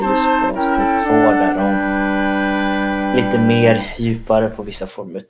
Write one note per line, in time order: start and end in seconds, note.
0.00 0.53 C4
0.00 0.52 D#4
0.00 0.52 C5
0.00 0.51 A5
0.52 1.02 C#4
0.52 1.04 E4
0.52 0.78 A#4
0.52 1.05 G5
0.78 1.55 A4
1.02 1.54 D4
1.02 3.87 D4
1.02 1.57 F#5
1.57 3.88 G3
1.57 3.87 B4
1.57 3.88 G5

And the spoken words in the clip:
just på avsnitt två där om lite mer djupare på vissa former